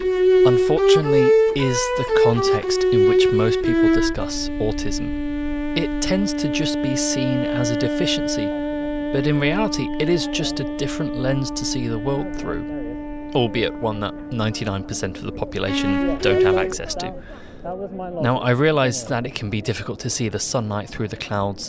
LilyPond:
\new Staff \with { instrumentName = "viola" } { \time 4/4 \tempo 4 = 115 fis'4. g'8 a'4 b'4 | a'8 g'8 fis'2 e'4 | d'1~ | d'1~ |
d'1~ | d'1~ | d'1~ | d'2 cis'4 fis'4 | }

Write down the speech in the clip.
unfortunately is the context in which most people discuss autism. It tends to just be seen as a deficiency, but in reality, it is just a different lens to see the world through, albeit one that 99% of the population don't have access to. Now, I realise that it can be difficult to see the sunlight through the clouds,